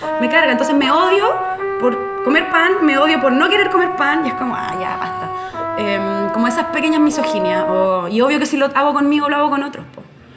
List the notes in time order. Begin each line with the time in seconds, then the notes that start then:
0.02 D#4
0.83 E4
1.20 F#4
1.59 G4
2.39 F#4
5.53 E4
7.11 D#4